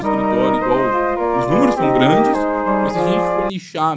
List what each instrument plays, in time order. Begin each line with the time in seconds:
0.00 bassoon G3, saxophone D#4, flute A#4 D#5
0.59 bassoon G#3, flute C5
0.88 saxophone F4
1.16 bassoon A#3, flute A#4 D5
1.48 bassoon B3, flute G#4
1.75 bassoon C4, saxophone D#4, flute G4 D#5
2.06 bassoon A#3
2.33 bassoon G#3, flute G#4 C5
2.65 bassoon G3
2.92 bassoon F3, saxophone F4, flute D5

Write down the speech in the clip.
escritório igual. Os números são grandes, mas se a gente for nichar